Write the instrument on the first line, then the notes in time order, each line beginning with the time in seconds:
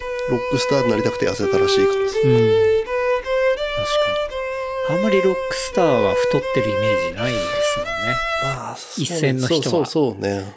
violin
0.00 B4
1.40 G4
2.13 A4
2.86 B4
3.24 C5
3.56 D5
4.30 C5
5.72 B4
6.41 C5
7.17 D5
7.84 E5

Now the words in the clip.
ロックスターになりたくて痩せたらしいからさ。うん。確かに。あんまりロックスターは太ってるイメージないですもんね。まあ、一線の人はそうそうそうね。